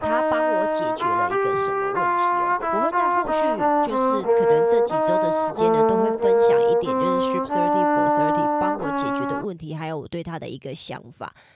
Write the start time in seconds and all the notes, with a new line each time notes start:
0.01 D#4
0.99 F4
1.30 G4
1.95 F4
2.61 E4
2.92 F4
3.27 D#4
3.58 D4
3.90 C4
4.24 A#3
4.89 D#4
5.56 A3
6.18 A#3
6.84 C4
7.48 D4
8.82 C#4